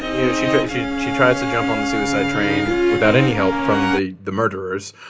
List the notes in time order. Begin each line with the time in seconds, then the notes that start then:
0.00 C4 D#4 G#4 D#5
0.68 C#4 F5
1.99 C#3
2.33 D#4
2.66 C#4 F4
2.99 C4 D#4
3.31 A#3 C#4 A#4
3.69 F#5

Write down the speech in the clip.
You know, she tr- she she tries to jump on the suicide train without any help from the the murderers.